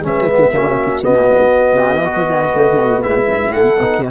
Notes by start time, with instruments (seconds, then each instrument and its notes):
0.00 tuba G#3, trombone C#4, horn B4, trumpet E5
0.29 trombone B3
0.52 tuba A#3, trombone C#4, horn F#4
1.01 tuba B3, trombone B3, trumpet D#5
2.04 trombone F#4, horn B4
2.54 tuba A3
3.02 tuba G#3, trombone E4, trumpet E5
3.52 tuba A3, horn A4, trumpet F#5
3.78 tuba B3, trombone D#4